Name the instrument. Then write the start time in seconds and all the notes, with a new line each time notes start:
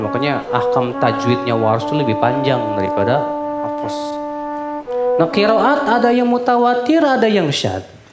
trombone
0.00 C#4
0.44 B3
0.89 C#4
1.76 D4
4.84 B3
5.28 C#4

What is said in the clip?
Makanya ahkam tajwidnya waras itu lebih panjang daripada hafaz. Nah kiroat ada yang mutawatir, ada yang syad.